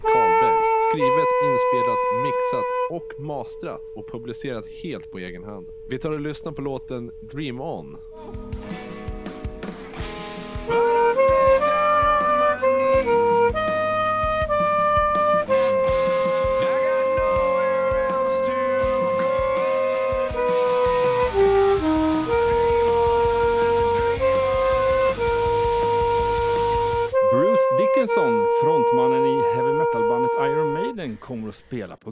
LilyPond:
\new Staff \with { instrumentName = "saxophone" } { \time 4/4 \tempo 4 = 62 a'4 b'2 a'4~ | a'1~ | a'2. ais'8 c''8 | d''4 c''8 ais'8 dis''4 d''4 |
c''1~ | c''4 b'4 g'8 dis'8 ais'4~ | ais'4 c''4 ais'2 | c''4 ais'2. | }